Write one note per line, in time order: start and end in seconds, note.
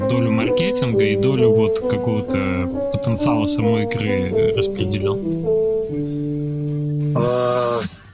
0.00 0.45 C4
0.46 0.92 B3
0.92 1.36 G3
1.36 1.81 A3
1.81 2.26 B3
2.27 2.73 C4
2.74 3.18 C#4
3.18 3.61 D4
3.61 4.06 A#3
4.06 4.29 B3
4.32 4.54 A3
4.54 4.77 G3
4.79 5.00 F#3
5.00 5.21 G3
5.21 5.43 E3
5.43 5.89 A3
5.89 7.25 D3